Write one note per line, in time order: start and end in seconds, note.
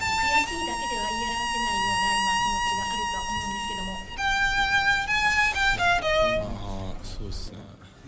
0.00 0.46 A5
0.46 4.16 A#5
4.17 5.07 G5
5.07 5.53 G#5
5.54 5.77 G5
5.78 6.01 F5
6.01 6.48 D#5